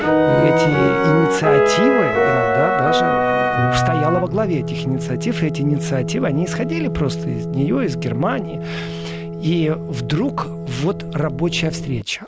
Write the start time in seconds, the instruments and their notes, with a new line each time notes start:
0.00 tuba D#3, trombone D#4, horn B4, trumpet F#5
0.37 tuba E3
0.71 tuba F#3, trombone C#4, horn A#4
1.42 tuba G#3, trombone G#4, horn B4, trumpet E5
2.13 tuba A#3, trombone F#4, horn C#5
2.85 tuba B3, horn B4, trumpet D#5
3.56 tuba B2
3.89 trumpet E5
4.25 tuba E3, trombone G#4